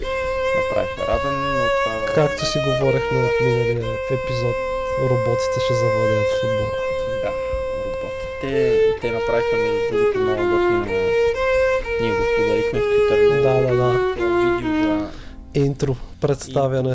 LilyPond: \new Staff \with { instrumentName = "violin" } { \time 4/4 \tempo 4 = 127 c''2 cis''2~ | cis''4 dis''4 ais'2 | c''1~ | c''1~ |
c''2 a'4 ais'4~ | ais'4 gis'8 fis'8 f'4 ais'4 | c''4 ais'2 gis'4~ | gis'4 fis'4 f'4 dis'4 | }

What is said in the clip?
направиха равен, но това... Както си говорехме да. от миналия епизод, роботите ще завладеят футбола. Да, роботите. Те направиха между другото много готино. Ние го споделихме в Twitter много Да, да, да. такова видео за, Интро, представяне.